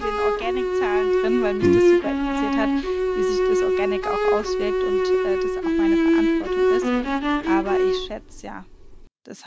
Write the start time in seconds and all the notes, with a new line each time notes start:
0.00 G#4
0.42 F#4
1.60 F4
2.02 C#4
2.83 F#4
4.02 G#4
4.43 F#4
5.62 E4
6.45 F#4
6.82 B3
7.04 C#4
7.22 D4
7.44 E4
7.65 F#4